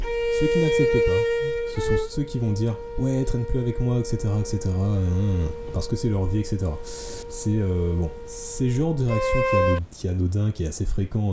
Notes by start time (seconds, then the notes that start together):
0.03 A#4
1.75 A4
2.09 A#4
9.08 C5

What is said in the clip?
Ceux qui n'acceptent pas, ce sont ceux qui vont dire ouais traîne plus avec moi, etc., etc., euh, parce que c'est leur vie, etc. C'est euh, bon, c'est le genre de réaction qui est, anodin, qui est assez fréquent